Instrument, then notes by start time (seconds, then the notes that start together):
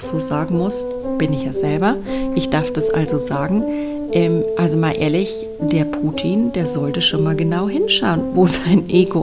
tuba
0.03 C4
0.52 B3
1.02 C4
1.53 G3
2.06 C4
2.56 B3
2.77 A3
3.06 B3
3.32 C#4
3.58 D4
4.07 A3
5.59 D4
6.12 C#4
6.59 B3
7.10 G3
8.15 C4
8.64 F3
8.91 G3